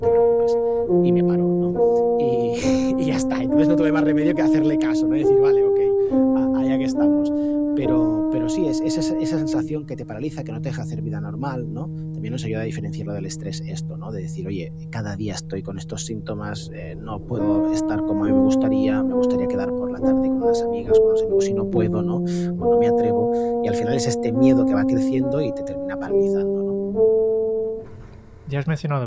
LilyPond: \new Staff \with { instrumentName = "tuba" } { \time 4/4 \tempo 4 = 69 ais4 f4 ais4 c'4 | d'4 dis'4 g'4 c'4 | d'4 dis'2 dis4~ | dis1~ |
dis1 | dis'4 c'4 b4 c'8 ais8 | a8 g8 f4 ais2 | c'4 cis'4 g4 a4 | }